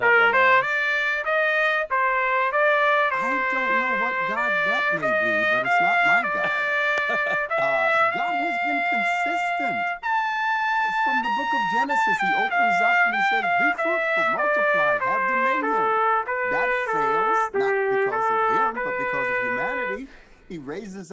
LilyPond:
\new Staff \with { instrumentName = "trumpet" } { \time 4/4 \tempo 4 = 96 ais'8 c''8 d''4 dis''4 c''4 | d''4 c''2 d''4 | dis''4 f''4 d''2 | e''4 f''2. |
a''2 ais''4 a''8 g''8 | f''4 g''8 f''8 e''4 d''4 | c''4 a'4 b'4 a'4 | g'4 a'4 b'2 | }